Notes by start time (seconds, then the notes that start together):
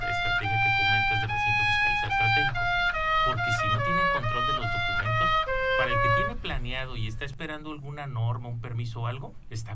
0.00 F5
0.42 G5
1.28 G#5
2.09 G5
2.54 F5
2.93 D#5
3.37 F5
3.58 D#5
3.77 C#5
4.22 D#5
4.60 F5
5.04 D#5
5.46 C5
5.88 C#5